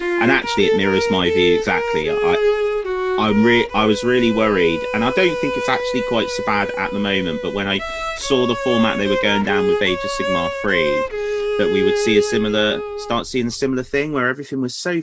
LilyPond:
\new Staff \with { instrumentName = "violin" } { \time 4/4 \tempo 4 = 146 f'4 ais'8 a'8 ais'4 a'4 | ais'4 gis'2 fis'4 | ais'4 b'2.~ | b'1~ |
b'2. e''4 | cis''2 c''8 ais'8 gis'4 | cis''2 c''4 gis'4~ | gis'1 | }